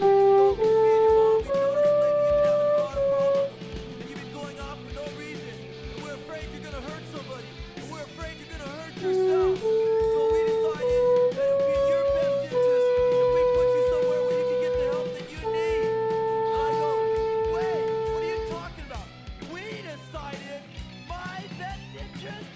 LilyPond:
\new Staff \with { instrumentName = "horn" } { \time 4/4 \tempo 4 = 103 g'4 a'4. cis''8 d''4~ | d''4 cis''4 a'2~ | a'1~ | a'2.~ a'8 fis'8~ |
fis'8 a'2 b'4 cis''8~ | cis''4. b'2~ b'8~ | b'2~ b'8 a'4.~ | a'1 | }